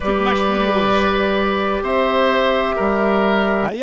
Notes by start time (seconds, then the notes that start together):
0.00 G3 G4 B4 D5
1.82 C4 C5 E5
2.76 G3 A#4